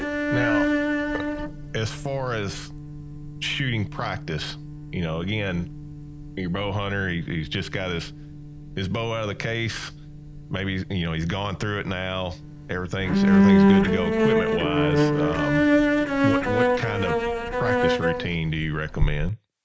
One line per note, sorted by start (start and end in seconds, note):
0.00 1.45 D4
1.45 13.12 D3
13.12 13.85 G3
13.86 14.59 A3
14.61 15.35 D3
15.35 16.07 D4
16.07 16.43 C#4
16.44 16.80 B3
16.80 17.51 A#3
17.51 18.25 B3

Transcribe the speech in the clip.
Now, as far as shooting practice, you know, again, your bow hunter, he, he's just got his his bow out of the case. Maybe you know he's gone through it now. Everything's everything's good to go equipment wise. Um, what what kind of practice routine do you recommend?